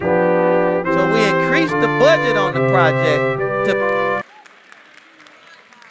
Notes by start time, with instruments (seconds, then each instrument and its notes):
0.00 tuba F3, trombone B3, horn D4, trumpet G4
0.83 tuba E3, trombone C4, horn G4, trumpet C5
1.67 tuba D3, trombone F4, horn A4, trumpet D5
2.12 horn B4
2.52 tuba C3, trombone G4, horn C5, trumpet E5
3.36 tuba G3, horn B4, trumpet D5
3.79 trombone F4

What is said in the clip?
So we increased the budget on the project to